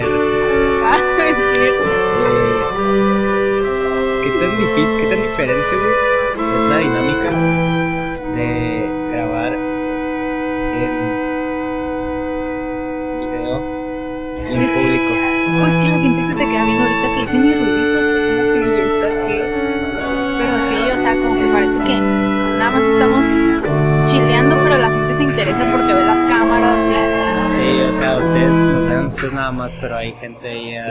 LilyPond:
<<
  \new Staff \with { instrumentName = "oboe" } { \time 4/4 \tempo 4 = 66 d''1 | e''2 d''4 e''8 fis''8 | g''4 fis''2.~ | fis''1 |
gis''2 a''4 fis''4~ | fis''8 e''8 fis''2. | e''2 d''2 | e''4 c''2 b'4 | }
  \new Staff \with { instrumentName = "viola" } { \time 4/4 a'4 b'4 c''4 b'4 | c''2 b'4 c''4 | b'1~ | b'1~ |
b'2 cis''4 a'4~ | a'2 cis''4 fis'4 | b'4 a'8 e'8 fis'2 | e'2 dis'4 e'4 | }
  \new Staff \with { instrumentName = "clarinet" } { \time 4/4 fis'4. g'8 a'4 g'4~ | g'4 a'4 b'4 e'4~ | e'4 dis'2.~ | dis'1 |
e'2. d'4~ | d'2 cis'4 d'4~ | d'4 cis'4 a2 | b4 a4 fis4 gis4 | }
  \new Staff \with { instrumentName = "double bass" } { \time 4/4 d'8 cis'8 b4 fis4 g4 | c'4 a4 gis4 a4 | e4 b2.~ | b1 |
e'4 e4 a4 d'4~ | d'4. cis'8 b8 ais8 b8 a8 | g4 a4 d2 | gis4 a2 e4 | }
>>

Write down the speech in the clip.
ASMR. Ah, es cierto. Eh, ¿Qué tan difícil, qué tan diferente, güey, es la dinámica de grabar en video en público? Pues que la gente se te queda viendo ahorita que hice mis ruiditos. Fue como que, ¿y esta qué? Pero sí, o sea, como que parece que nada más estamos chileando, pero la gente se interesa porque ve las cámaras y Sí, o sea, ustedes nos ven a nosotros nada más, pero hay gente ahí sí,